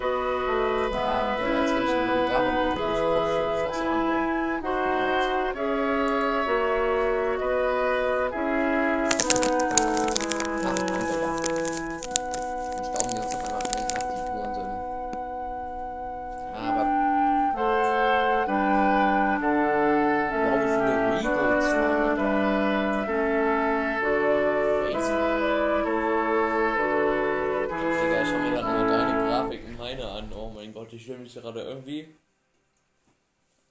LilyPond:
<<
  \new Staff \with { instrumentName = "flute" } { \time 4/4 \tempo 4 = 65 dis''4 e''4 fis''4 e''4 | gis''4 fis''4 e''2 | dis''4 e''4 fis''4 gis''4~ | gis''4 fis''2.~ |
fis''2 g''4 fis''4 | g''4 fis''4 e''4 d''4 | e''2 d''4 e''8 d''8 | cis''4 b'2 a'4 | }
  \new Staff \with { instrumentName = "oboe" } { \time 4/4 b'1~ | b'4 c''4 cis''2 | b'4 gis'4 b'2~ | b'1~ |
b'2. c''4 | b'4 a'4. g'8 fis'4 | b'4 a'2 b'4 | a'2 gis'4 e'4 | }
  \new Staff \with { instrumentName = "clarinet" } { \time 4/4 fis'4 b8 e'4 dis'8 gis'4 | e'4 fis'4 gis'4 fis'4~ | fis'4 e'4 dis'4 e'4~ | e'4 dis'2.~ |
dis'2 d'4 a'4 | d'2 cis'4 d'4~ | d'4 cis'4 fis'4 e'4~ | e'4 fis'4 e'8 d'8 cis'4 | }
  \new Staff \with { instrumentName = "bassoon" } { \time 4/4 b8 a8 gis8 cis'8 b4 e4 | e'4 dis'4 cis'4 ais4 | b4 cis'4 b8 a8 gis8 fis8 | e4 b2.~ |
b2. a4 | g4 d4 a4 b8 a8 | g4 a4 d4 gis4 | a4 d4 e4 a,4 | }
>>